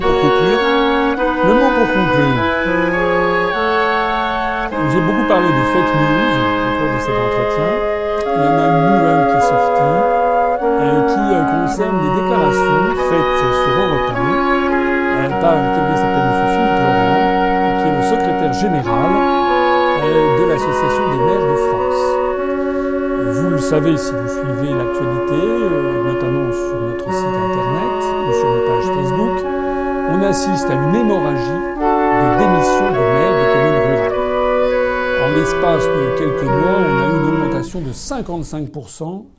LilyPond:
<<
  \new Staff \with { instrumentName = "flute" } { \time 4/4 \tempo 4 = 51 fis''2 gis''4 fis''4 | gis''2 dis''4 f''4~ | f''4 fis''4 ais''4 gis''4~ | gis''4 fis''2. |
gis''4 ais''2 gis''4~ | gis''2. ais''4~ | ais''4 gis''2 fis''4 | e''4 d''8 cis''2~ cis''8 | }
  \new Staff \with { instrumentName = "oboe" } { \time 4/4 cis''4 b'4. cis''4. | c''2. cis''4~ | cis''2~ cis''8 ais'8 dis''4 | cis''8 gis'8 ais'2. |
cis''4. b'8 cis''2~ | cis''1~ | cis''2. a'8 b'8 | cis''4 b'2 ais'4 | }
  \new Staff \with { instrumentName = "clarinet" } { \time 4/4 fis'8 cis'8 dis'4 e'8 gis'8 a'4 | dis'2 gis'2~ | gis'4 cis'4 fis'2 | f'4 cis'2. |
f'4 fis'2.~ | fis'4 f'2 fis'4~ | fis'2 f'4 fis'4~ | fis'2 g'4 fis'8 e'8 | }
  \new Staff \with { instrumentName = "bassoon" } { \time 4/4 ais4 b4 e'16 f8. a4 | gis2. cis'4 | b4 ais8 gis8 fis4 b4 | cis'4 fis2. |
cis'8 b8 ais8 gis8 ais8 b8 cis'4~ | cis'4 cis2 fis8 gis8 | ais8 fis8 cis'2 d'4 | ais4 b4 e4 fis4 | }
>>